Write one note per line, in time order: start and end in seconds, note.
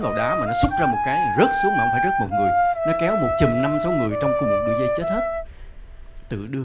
0.00 0.45 D#5
0.46 0.68 F5
0.70 0.92 G5
0.92 1.36 G#5
1.36 2.27 G5
2.30 2.74 F5
2.74 4.10 E5
4.10 5.00 D5
5.00 5.45 E5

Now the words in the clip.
vào đá mà nó xúc ra một cái, rớt xuống mà không phải rớt một người. Nó kéo một chùm năm, sáu người trong cùng một đường dây chết hết. Tự đưa